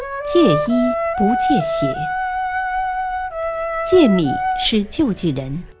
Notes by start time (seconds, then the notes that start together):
0.00 C#5
0.21 D5
0.68 E5
1.14 F#5
1.59 E5
1.93 F#5
3.30 E5
4.22 F#5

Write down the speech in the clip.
借衣不借鞋。借米是救济人，